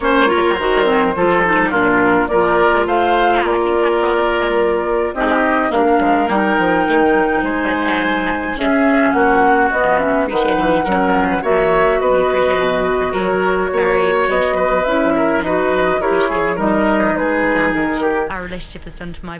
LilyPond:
<<
  \new Staff \with { instrumentName = "flute" } { \time 4/4 \tempo 4 = 105 cis''4 c''2 ais'4 | d''4 f''4 d''2~ | d''4 dis''4 f''4 g''4~ | g''4 gis''2 e''4 |
fis''4 dis''8 e''8 fis''2 | e''4 dis''2 cis''4~ | cis''4 dis''4 e''4 dis''4 | cis''4 dis''4 b'4 ais'4 | }
  \new Staff \with { instrumentName = "oboe" } { \time 4/4 c''8 ais'4. a'4 f'4 | ais'4 c''4 ais'2~ | ais'4 g'4 ais'2~ | ais'4 c''2 gis'4 |
fis'2 b'4 ais'8. b'16 | cis''4 b'2 ais'4 | cis''4. b'4 ais'8 b'4 | ais'8 gis'8 ais'4 gis'4. g'8 | }
  \new Staff \with { instrumentName = "clarinet" } { \time 4/4 cis'8 f'8 fis'8 c'8 f'8 dis'8 d'4 | f'1~ | f'4 dis'4 d'4 dis'4~ | dis'2. cis'4~ |
cis'4 b8 cis'8 dis'4 cis'4 | fis'1~ | fis'2 e'4 fis'4 | g'8 gis'8 dis'2. | }
  \new Staff \with { instrumentName = "bassoon" } { \time 4/4 ais4 dis4 f4 ais,4 | ais4 a4 ais2~ | ais4 c'4 ais8 gis8 g8 f8 | dis4 gis2 cis'4 |
ais4 b4 dis8 e8 fis4 | ais4 b4 b,4 fis4 | ais4 b4 cis'4 dis'4 | e'4 g4 gis4 dis4 | }
>>